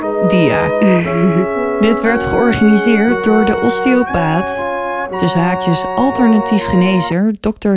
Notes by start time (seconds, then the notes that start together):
0.00 G#3 D#4 B4 D#5
1.01 C#4 G#4 E5
1.54 B3
2.04 A#3 F#4 F#5
2.54 G#3 G#4
3.03 F#3 F#4 A#4
4.06 C#4 C#5 G#5
4.57 F4
5.09 F#3 F#4 A#5
6.13 A#3
6.60 F4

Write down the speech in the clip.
Die ja. Dit werd georganiseerd door de osteopaat, tussen haakjes alternatief genezer, Dr.